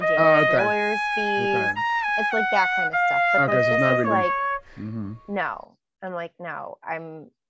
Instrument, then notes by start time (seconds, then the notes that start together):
trumpet
0.00 D#5
0.57 G#5
1.75 A#5
2.02 G#5
2.31 F#5
2.92 F5
3.47 D#5
4.03 C#5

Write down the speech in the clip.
jamie's Oh, okay. lawyers fees okay. it's like that kind of stuff but Okay, like so it's this is like hmm no i'm like no i'm